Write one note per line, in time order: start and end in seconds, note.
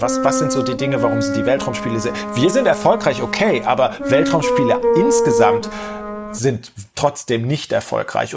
0.00 0.77 C4
0.77 1.56 C#4
1.56 3.96 G#3
3.98 4.38 C#4
4.39 4.79 B3
4.80 5.59 A#3
5.59 6.39 G#3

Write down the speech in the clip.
Was, was sind so die Dinge, warum sind die Weltraumspiele sehr, wir sind erfolgreich, okay, aber Weltraumspiele insgesamt sind trotzdem nicht erfolgreich.